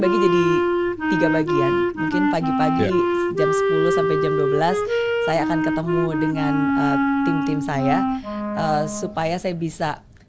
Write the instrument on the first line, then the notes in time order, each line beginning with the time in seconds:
clarinet
0.00 F4
0.96 D#4
1.44 F4
1.94 D#4
2.10 D4
2.39 C4
2.87 F4
3.34 G4
4.64 G#4
4.87 A#4
5.34 D#4
5.84 F4
6.08 D#4
6.32 C#4
7.73 C4
8.20 G#3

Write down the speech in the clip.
bagi jadi tiga bagian. Mungkin pagi-pagi yeah. jam 10 sampai jam 12 saya akan ketemu dengan uh, tim-tim saya uh, supaya saya bisa